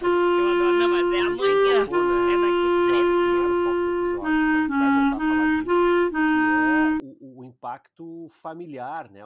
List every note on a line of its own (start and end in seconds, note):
0.01 1.39 F4
1.39 1.86 G4
1.90 4.21 F4
4.21 4.68 D#4
4.68 5.15 C#4
5.15 5.62 D#4
5.65 6.10 F4
6.10 7.00 D#4